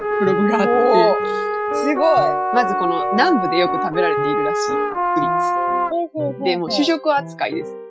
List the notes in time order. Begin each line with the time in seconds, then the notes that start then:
0.00 G#4
1.95 F#4
3.94 G#4
4.94 F4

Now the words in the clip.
ブログがあって、すごい。まずこの南部でよく食べられているらしい、グリッツ。ほうほうほうほうで、もう主食扱いです。